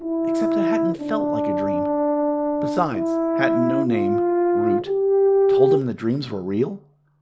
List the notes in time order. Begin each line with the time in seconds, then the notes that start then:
0.00 E4
0.99 D4
2.91 E4
3.86 F4
4.86 G4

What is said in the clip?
Except it hadn't felt like a dream. Besides, hadn't No Name, Root, told him the dreams were real?